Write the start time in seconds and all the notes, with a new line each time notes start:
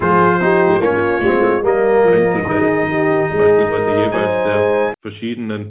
0.00 F3 F4 G#4 C5
0.40 D#4 G4
0.79 A#3 C#4 F4 C#5
1.22 G#3 C4
1.62 G3 A#3 A#4 D#5
2.03 F3
2.45 D#3 D#4 G#4
2.89 G4
3.30 G#3 G#4
3.68 A#4
4.11 F#3 C5 G#5
4.51 G#3